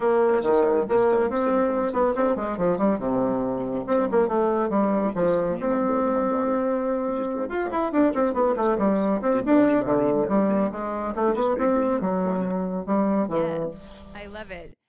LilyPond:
\new Staff \with { instrumentName = "bassoon" } { \time 4/4 \tempo 4 = 140 ais4 dis4 ais4 c'4~ | c'8 b8 c'8 gis8 f8 g8 c4~ | c4 c'8 ais8 a4 g4 | f4 c'2.~ |
c'4. f'8 e'8 d'8 c'8 b8 | a8 g4 c'8 d'4 d4 | g4 gis4 a8 b8 c'4 | fis2 g4 e4 | }